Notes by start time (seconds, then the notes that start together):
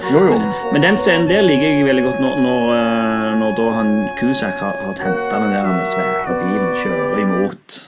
0.00 F#3 F#4 A#4 A#5
0.33 B4
0.61 A#3 C#5
0.95 B3
1.24 C#4 F4 G#5
4.99 A#3 F#4 F#5
5.61 F#3 A#4 E5
6.25 B3 B4 D5
6.89 G4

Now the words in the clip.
Jo, jo. Men, men den scenen der liker jeg veldig godt når, når, eh, når da han Cusack har, har henta den der den svære bilen og kjører imot.